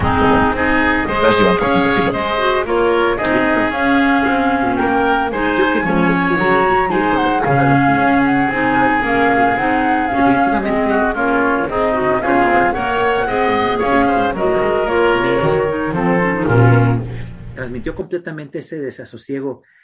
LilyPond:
<<
  \new Staff \with { instrumentName = "flute" } { \time 4/4 \tempo 4 = 113 gis'4 dis''2 f''4 | dis''4 cis''4 dis''4 f''4~ | f''4 g''4 gis''2 | ais''4 gis''8 fis''8 f''4. fis''8 |
gis''4 f''4 fis''4 f''4 | dis''4 cis''4 dis''4 f''4 | fis''2 f''4 dis''4 | cis''2 c''4 ais'4 | }
  \new Staff \with { instrumentName = "oboe" } { \time 4/4 dis'4 gis'4 c''4 cis''4 | c''4 ais'4 gis'2~ | gis'4 ais'4 c''4 cis''4~ | cis''4 c''4 gis'2~ |
gis'1~ | gis'8 fis'8 f'4 dis'4 gis'4 | cis''4 dis''4 cis''8 c''8 ais'4~ | ais'2 a'4 f'4 | }
  \new Staff \with { instrumentName = "clarinet" } { \time 4/4 c'4 dis'4 gis'2~ | gis'8 fis'8 f'4 dis'4 cis'4~ | cis'2 dis'4 cis'4 | fis'4 dis'4 cis'2 |
dis'4 cis'4 dis'4 cis'4 | c'4 cis'4 gis'8 fis'8 f'4 | ais'4 gis'2 fis'4 | f'4 fis'8 dis'8 c'8 cis'16 dis'16 cis'4 | }
  \new Staff \with { instrumentName = "double bass" } { \time 4/4 gis4 c'4 gis4 cis'4 | gis4 ais4 c'4 cis'4 | c'4 ais4 gis4 f4 | fis4 gis4 cis4 cis'4 |
c'4 ais4 c'4 cis'4 | gis4 ais4 c'4 cis'8 c'8 | ais4 c'4 cis'4 fis8 gis8 | ais4 dis4 f4 ais,4 | }
>>